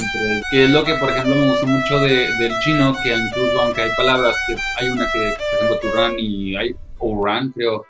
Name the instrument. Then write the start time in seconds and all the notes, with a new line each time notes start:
violin
0.00 G5
0.41 F#5
0.85 E5
1.24 D5
1.66 E5
2.08 F#5
2.49 E5
2.93 F#5
3.32 D5
3.74 E5
4.14 F#5
4.56 G5
4.77 F#5
4.96 E5
5.38 D5
5.81 C#5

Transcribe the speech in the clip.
Entre, que es lo que, por ejemplo, me gustó mucho de, del chino, que incluso aunque hay palabras que hay una que, por ejemplo, turán y hay o run, creo,